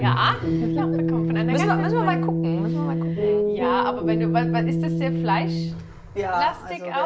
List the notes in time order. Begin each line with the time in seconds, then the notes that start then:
0.00 B2
0.42 E3
3.16 G#3
3.59 B3
4.00 E3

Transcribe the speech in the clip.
Ja, ich auch bekommen von einer Müssen wir, müssen wir mal gucken. Müssen wir mal gucken. Ja, aber wenn du, ist das sehr fleischlastig ja,